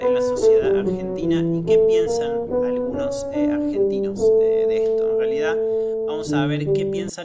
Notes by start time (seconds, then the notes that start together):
0.01 B3
0.40 A3
0.62 G3
0.84 F#3
1.21 E3
1.66 A3
2.05 A#3
2.50 B3
2.93 C#4
3.33 D4
3.73 G3
4.18 A3
6.26 D3
6.65 G3